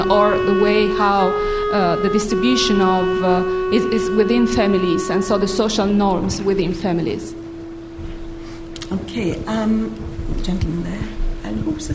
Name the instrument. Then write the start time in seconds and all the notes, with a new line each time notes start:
clarinet
0.00 F#4
1.16 G#4
2.27 F#4
5.66 E4